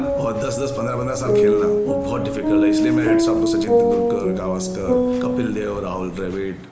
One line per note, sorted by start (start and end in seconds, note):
0.00 1.21 C#4
1.26 1.85 G#3
1.85 2.42 C#4
2.42 3.03 D#4
3.05 3.66 E4
3.66 4.22 A#3
4.22 4.82 F#3
4.87 5.47 B3